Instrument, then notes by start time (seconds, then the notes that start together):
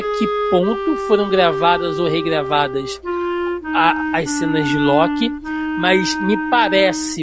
clarinet
0.00 G#4
0.60 G4
3.03 F4
3.61 D#4
4.22 D4
5.41 D#4